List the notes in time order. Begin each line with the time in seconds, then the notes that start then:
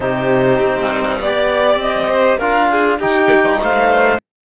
0.00 C3 D#4 G4 C5
0.58 C4
1.20 B3 G4 D5
1.75 C4 D#5
2.08 C5
2.37 D4 F4 A#4 F5
2.71 G#4
2.98 D#4 G4 G5
3.61 A3 C5 F5